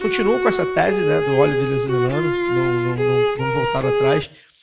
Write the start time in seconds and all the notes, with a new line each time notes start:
0.00 F#4
0.85 G#4
1.88 F#4
2.12 F4
2.97 G#4
3.38 A#4
3.82 G#4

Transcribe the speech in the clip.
continuam com essa tese né, do óleo venezuelano, não, não, não, não voltaram atrás.